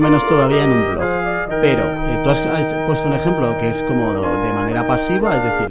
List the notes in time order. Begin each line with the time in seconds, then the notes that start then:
0.00 A#3 F4 A#4 D5
0.24 A3
0.48 G3 G4 D#5
0.96 F3 G#4 C5 F5
1.24 D5
1.47 D#3 A#4 D#5 G5
1.96 D#4 A#4
3.70 D#4
4.21 D4 F4 G#5
4.70 D#4 G5
5.19 A#3 D4 F5
5.46 G#4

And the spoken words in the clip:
menos todavía en un blog. Pero eh, tú has, puesto un ejemplo que es como de manera pasiva, es decir,